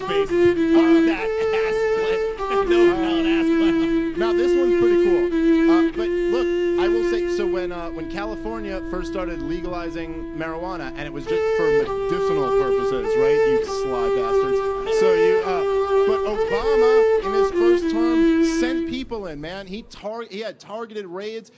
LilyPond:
\new Staff \with { instrumentName = "viola" } { \time 4/4 \tempo 4 = 101 g'8 f'8 e'4 a'2 | g'8 f'8 e'2 f'4~ | f'4 e'4 f'2~ | f'4 e'2.~ |
e'2. a'4 | g'2 a'4 g'4~ | g'4 a'4 g'4. a'16 ais'16 | a'4 g'8 f'8 e'2 | }